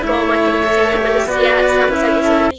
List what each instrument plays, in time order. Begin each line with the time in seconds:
0.00 cello A3 E4, oboe C#5, clarinet E5
0.63 cello A4
0.96 cello G4
1.25 cello B3 F#4, oboe B4, clarinet D5
1.88 cello C#4 E4, clarinet E5
2.23 oboe A4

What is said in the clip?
kok makin ke sini manusia sama saja seperti